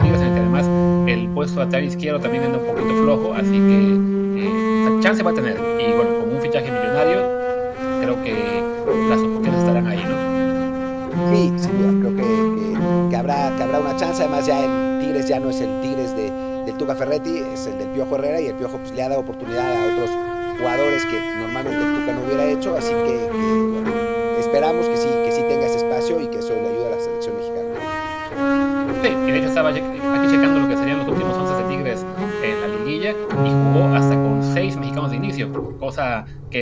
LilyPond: \new Staff \with { instrumentName = "double bass" } { \time 4/4 \tempo 4 = 54 f2 ais8 a8 g4 | a4 ais4 b4 c'8 ais8 | a8 f8 c'4 f8 g8 a8 f8 | c'1~ |
c'4. f'4 e'4 d'8 | c'8 ais8 a8 ais2~ ais8~ | ais4 dis'8 cis'8 c'4 cis'4 | fis4 gis4 cis2 | }